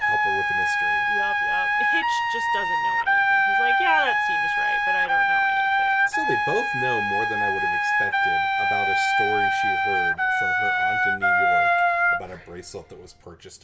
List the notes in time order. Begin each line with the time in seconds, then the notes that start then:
0.00 G#5
2.02 A#5
3.05 G5
4.05 G#5
5.08 G5
6.11 G#5
8.12 G5
10.16 F#5
11.20 F5